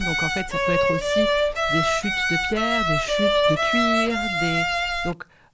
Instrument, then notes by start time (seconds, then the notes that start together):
violin
0.00 F#5
0.50 C#5
1.01 D5
1.55 E5
2.02 F#5
2.55 E5
3.07 D5
3.56 E5
4.10 F5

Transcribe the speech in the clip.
Donc en fait, ça peut être aussi des chutes de pierre, des chutes de cuir. Des... Donc